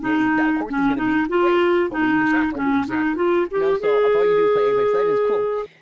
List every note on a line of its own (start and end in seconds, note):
0.00 0.62 D#4
0.69 0.95 C#4
0.95 1.27 D#4
1.28 1.90 F4
1.90 2.52 D#4
2.54 2.85 C#4
2.87 3.15 D#4
3.15 3.46 F4
3.50 3.80 G4
3.80 5.66 G#4